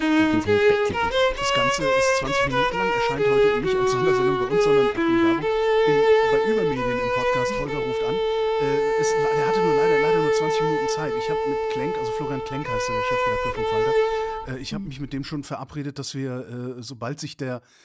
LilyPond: \new Staff \with { instrumentName = "violin" } { \time 4/4 \tempo 4 = 133 dis'4 gis'4 ais'8 c''8 cis''4 | c''4 cis''8 b'8 ais'4 gis'4 | fis'2 gis'4 e'4 | a'2. b'4~ |
b'4 a'2.~ | a'1~ | a'1 | b'2 a'2 | }